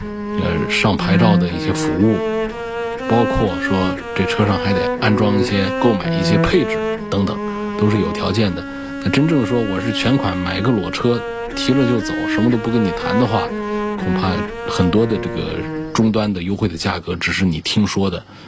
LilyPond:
\new Staff \with { instrumentName = "cello" } { \time 4/4 \tempo 4 = 120 gis2 f4 dis4 | a4 ais4 c'4 cis'4 | ais4 b4 b,4 c'4 | e4 a4 gis2~ |
gis4 cis'2.~ | cis'2 ais4 cis'4 | dis'4 ais4 b8 ais8 gis4 | fis8 gis8 ais4 ais,4 dis4 | }